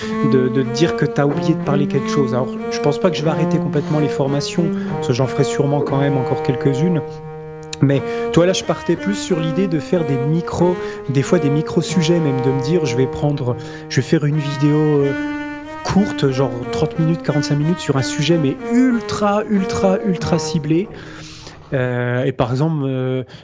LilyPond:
\new Staff \with { instrumentName = "double bass" } { \time 4/4 \tempo 4 = 92 a4 ais4 f8 g8 a4 | ais4 f4 ais8 gis8 g8 dis8 | ais4 dis2.~ | dis16 ais4 dis'8 d'8 c'4 ais8.~ |
ais16 gis4 ais4 dis4.~ dis16~ | dis2 dis'4 d'4 | dis'8 d'8 c'8 ais8 c'8 d'8 dis'8 d'8 | c'8 ais8 gis4 ais4 dis4 | }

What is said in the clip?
de, dire que tu as oublié de parler quelque chose. Alors, je pense pas que je vais arrêter complètement les formations, parce j'en ferai sûrement quand même encore quelques-unes. Mais toi là, je partais plus sur l'idée de faire des micros, des fois des micro-sujets, même de me dire, je vais prendre, je vais faire une vidéo euh, courte, genre 30 minutes, 45 minutes sur un sujet, mais ultra, ultra, ultra ciblé. Euh, et par exemple, euh,